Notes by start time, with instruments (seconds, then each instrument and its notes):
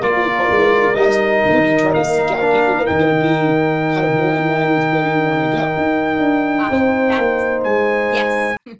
0.00 tuba A#3, trombone F4, horn A#4, trumpet D5
0.50 tuba G#3
0.94 tuba G3, trombone D#4, trumpet D#5
1.45 tuba D#3
1.93 tuba A#3, trumpet F5
2.38 trombone D4
2.85 tuba D#3, trombone D#4, trumpet G5
5.77 tuba D#4
6.18 tuba D4
6.69 tuba C4, horn C5
7.18 tuba A#3
7.63 tuba G#3, trumpet G#5